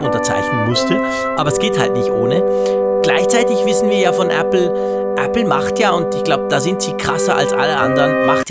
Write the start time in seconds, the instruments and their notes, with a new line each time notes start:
0.00 tuba B3, trombone D4, horn G4, trumpet D5
0.70 trombone C4, tuba C4, trumpet E5
1.39 tuba G3, trombone B3, trumpet D5
7.05 trombone G4, horn B4
7.77 tuba C4, horn C5, trumpet D#5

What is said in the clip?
unterzeichnen musste. Aber es geht halt nicht ohne. Gleichzeitig wissen wir ja von Apple, Apple macht ja, und ich glaube, da sind sie krasser als alle anderen, macht